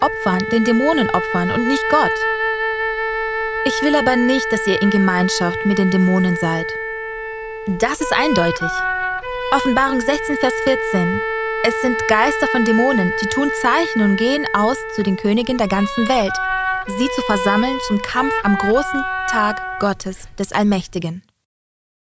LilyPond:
\new Staff \with { instrumentName = "oboe" } { \time 4/4 \tempo 4 = 96 a'1~ | a'1~ | a'1~ | a'8. b'4 fis'4 b'4 a'16~ |
a'1~ | a'1~ | a'4 cis''4 fis'4 b'4~ | b'4 a'8 g'8 fis'2 | }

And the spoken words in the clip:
opfern, den Dämonen opfern und nicht Gott. Ich will aber nicht, dass ihr in Gemeinschaft mit den Dämonen seid. Das ist eindeutig. Offenbarung 16, Vers 14. Es sind Geister von Dämonen, die tun Zeichen und gehen aus zu den Königen der ganzen Welt, sie zu versammeln zum Kampf am großen Tag Gottes des Allmächtigen.